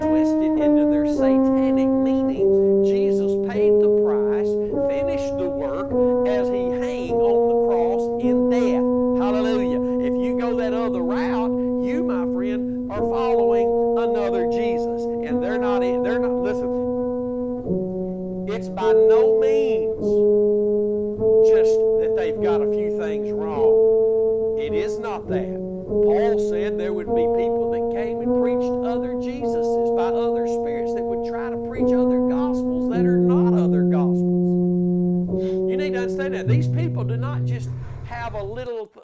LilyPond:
\new Staff \with { instrumentName = "tuba" } { \time 4/4 \tempo 4 = 51 dis'8 d'8 c'4 g4 gis4 | cis'4 b4 ais4 b4~ | b2. ais4~ | ais4 b2 fis4 |
a4 gis4 a4 gis4 | a4 gis8 fis8 gis4 ais4 | b4 ais2 b4 | f2 fis4 b,4 | }